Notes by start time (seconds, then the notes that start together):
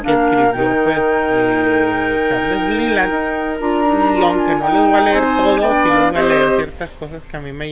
0.00 A#3 D4 A#4 F5
0.52 D#3 D#4 G5
3.10 D#4
3.60 D4 F4 A#5
3.85 D#4
4.12 F4
4.36 G#5
4.59 D#4 G5
5.09 C4 C5 G#5
5.60 B3 D4 D5 G5
5.88 F5
6.13 C4 G4 C5 D#5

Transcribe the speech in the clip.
que escribió pues eh, Charles Leland y aunque no les voy a leer todo, sí les voy a leer ciertas cosas que a mí me